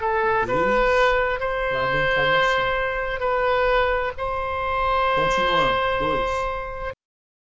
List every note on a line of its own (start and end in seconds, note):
0.00 0.46 A4
0.47 1.39 B4
1.39 3.19 C5
3.19 4.12 B4
4.17 6.94 C5